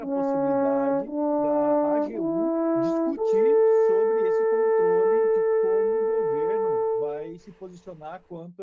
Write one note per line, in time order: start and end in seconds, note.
0.00 1.05 C#4
1.06 2.11 D4
2.13 3.17 E4
3.17 7.38 A4